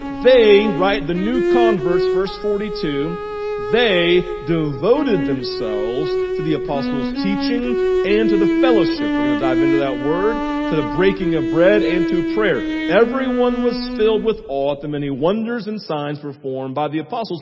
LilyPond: \new Staff \with { instrumentName = "viola" } { \time 4/4 \tempo 4 = 134 cis'2~ cis'8 dis'8 f'4 | fis'4 gis'2.~ | gis'2. cis'4 | fis'2. b4 |
cis'4 fis'4 e'2 | d'4 e'4 d'2~ | d'4 e'2. | dis'4 b2. | }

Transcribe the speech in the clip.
they, right, the new converts, verse 42, they devoted themselves to the apostles' teaching and to the fellowship. We're going to dive into that word, to the breaking of bread and to prayer. Everyone was filled with awe at the many wonders and signs performed by the apostles.